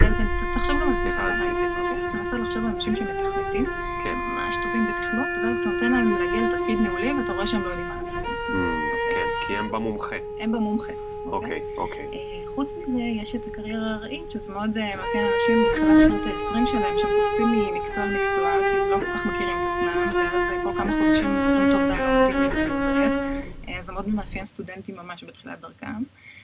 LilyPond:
\new Staff \with { instrumentName = "cello" } { \time 4/4 \tempo 4 = 82 f'1 | g'4 f'2.~ | f'2.~ f'16 ais'8.~ | ais'4~ ais'16 gis'2~ gis'8.~ |
gis'1~ | gis'8 ais'4 dis'8 gis'2~ | gis'8 g'4. f'2~ | f'8 dis'8 cis'4 c'8 cis'16 dis'16 cis'4 | }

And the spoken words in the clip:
הבדל בין, תחשוב גם על עצמך. בהייטק, אוקיי? תנסה לחשוב על אנשים שמתכנתים, כן. שממש טובים בתכנות, ואז אתה נותן להם להגיע לתפקיד ניהולי, ואתה רואה שהם לא יודעים מה לעשות עם עצמם. Mm, אוקיי? כן, כי הם במומחה. הם במומחה. אוקיי, אוקיי. אה, חוץ מזה, יש את הקריירה הרעית, שזה מאוד אה, מאפיין אנשים בתחילת שנות ה-20 שלהם, שהם קופצים ממקצוע למקצוע, כי הם לא כל כך מכירים את עצמם, ואז אה, כל כמה חודשים אומרים, טוב, די, לא מתאים לי ואני עוזב. אז זה מאוד מאפיין סטודנטים ממש בתחילת דרכם.